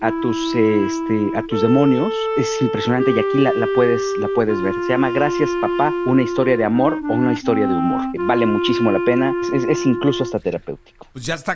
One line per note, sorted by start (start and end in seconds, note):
0.00 1.48 E4
1.48 2.96 A4
2.96 4.44 G4
4.45 6.68 F4
6.68 7.01 D#4
7.01 7.38 D4
7.42 8.14 C4
8.14 10.37 F4